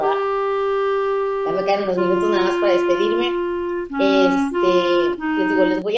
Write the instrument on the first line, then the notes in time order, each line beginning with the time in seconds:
clarinet
0.00 G4
1.94 F4
3.89 C#4
4.51 F4
5.17 D#4